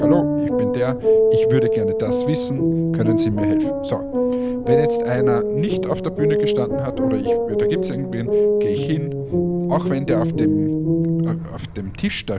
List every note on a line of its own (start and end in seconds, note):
0.00 0.49 D4
0.49 1.01 B3
1.02 2.05 A3
2.05 2.57 B3
2.57 3.04 E3
3.04 3.29 E4
3.36 3.62 D#4
3.62 4.12 C#4
4.12 4.64 B3
4.65 5.15 A#3
5.15 5.66 G#3
5.69 6.16 F#3
6.16 6.68 G#3
6.70 6.95 C#4
6.97 7.23 C4
7.25 7.50 A#3
7.50 7.72 G#3
7.72 8.24 F#3
8.26 8.76 G#3
8.76 9.28 C#3
9.31 9.83 F3
9.83 10.06 F#3
10.06 10.32 E3
10.35 10.84 D#3
10.84 11.36 E3